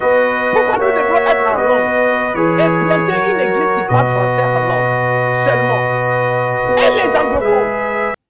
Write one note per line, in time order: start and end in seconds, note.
0.00 0.75 B3
0.00 2.32 F#4
0.00 0.78 B4
0.00 0.78 D#5
0.75 1.53 A#3
0.75 1.55 C#5
0.75 1.56 E5
1.55 2.34 B3
1.55 3.11 B4
1.55 2.34 D#5
2.34 3.09 E3
2.34 3.12 G#4
2.34 3.88 C#5
3.09 3.87 F#3
3.09 7.41 F#4
3.09 3.88 A#4
3.88 6.62 B2
3.88 8.14 B4
3.88 7.39 D#5
6.67 7.00 B3
7.00 7.38 A#3
7.38 8.14 G#3
7.38 8.14 G#4
7.38 8.14 E5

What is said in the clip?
Pourquoi nous devrons être en Londres et planter une église qui parle français en Londres seulement? Et les anglophones?